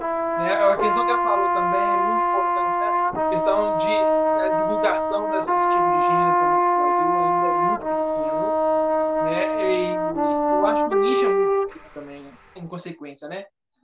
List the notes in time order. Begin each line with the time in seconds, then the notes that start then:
0.00 E4
0.79 F4
3.15 D#4
5.46 F4
7.80 D#4
10.14 D4
10.90 G4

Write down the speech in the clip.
Né? A questão que ela falou também é muito importante, né? A questão de a divulgação desse tipo de gênero também no Brasil ainda é muito pequeno, né? E eu acho que o nicho é muito pequeno também, em consequência, né?